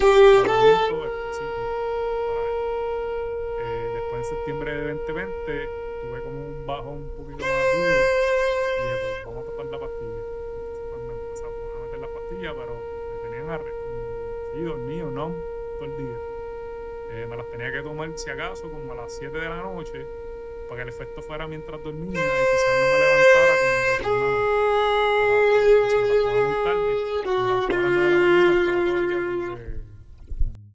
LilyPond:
\new Staff \with { instrumentName = "violin" } { \time 4/4 \tempo 4 = 65 g'8 a'8 ais'2.~ | ais'1 | c''2 ais'2~ | ais'1~ |
ais'1~ | ais'1 | c''2 gis'2~ | gis'4. fis'8 f'2 | }